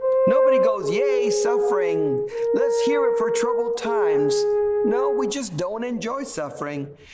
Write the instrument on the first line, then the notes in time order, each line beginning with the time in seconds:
horn
0.00 C5
0.79 G#4
2.31 A#4
3.83 G#4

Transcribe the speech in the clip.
Nobody goes, Yay, suffering! Let's hear it for troubled times. No, we just don't enjoy suffering.